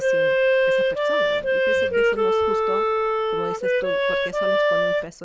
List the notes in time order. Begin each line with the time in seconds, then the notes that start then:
0.00 C5
0.94 D5
1.43 C5
1.91 A#4
2.15 A4
3.60 B4
3.82 C#5
4.32 D5